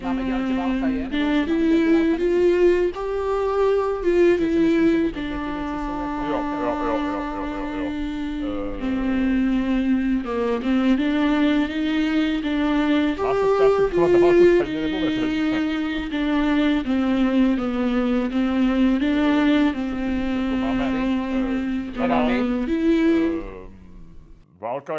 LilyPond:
\new Staff \with { instrumentName = "viola" } { \time 4/4 \tempo 4 = 82 c'4. d'8 e'4 f'4 | g'4. f'8 e'4 d'4~ | d'1 | c'2 ais8 c'8 d'4 |
dis'4 d'4 g'4 f'4 | dis'2 d'4 c'4 | b4 c'4 d'4 c'4~ | c'2 b4 e'4 | }